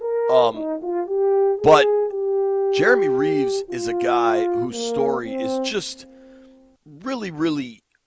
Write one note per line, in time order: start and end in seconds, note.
0.00 0.52 A#4
0.54 0.80 D#4
0.81 1.06 F4
1.06 1.57 G4
1.57 2.09 G#4
2.09 3.66 G4
3.68 4.70 F4
4.70 5.22 A#3
5.23 5.75 C4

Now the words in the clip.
Um, but Jeremy Reaves is a guy whose story is just really, really